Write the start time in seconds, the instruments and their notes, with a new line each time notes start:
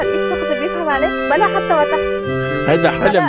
0.00 tuba G3, clarinet G4 B4, violin D5
0.89 tuba C4, clarinet C5, violin E5
1.34 tuba F3, clarinet A4, violin D5
1.76 tuba G3, clarinet G4 B4
2.22 tuba C3, clarinet C5, violin E5
2.47 tuba D3
2.69 tuba E3
3.00 clarinet B4